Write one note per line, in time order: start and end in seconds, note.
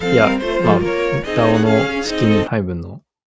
0.00 0.19 F3
0.00 0.42 C4
0.00 0.19 A4
0.00 0.38 F5
0.20 0.41 G3
0.20 0.40 A#4
0.38 0.60 A3
0.38 1.24 F4
0.38 0.79 C5
0.38 0.62 C5
0.60 0.80 F3
0.60 0.80 A4
0.80 1.22 A#3
0.80 1.21 A#4
0.80 1.23 C#5
1.23 1.61 C4
1.23 1.65 D#4
1.23 2.26 G#4
1.23 1.54 D#5
1.54 1.64 F#5
1.61 2.03 C#4
1.61 2.04 C#4
1.61 2.07 F5
2.04 2.47 C4
2.04 2.45 D#4
2.04 2.47 D#5
2.26 2.47 A4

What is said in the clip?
いや、まあ、DAO の資金配分の